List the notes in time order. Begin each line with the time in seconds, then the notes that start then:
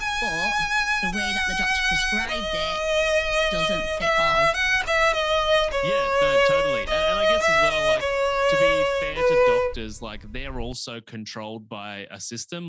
0.00 G#5
1.12 F#5
2.28 D#5
4.01 E5
4.54 F#5
4.86 E5
5.13 D#5
5.71 C#5
6.87 D#5
7.41 E5
7.70 D#5
8.00 C#5
9.15 B4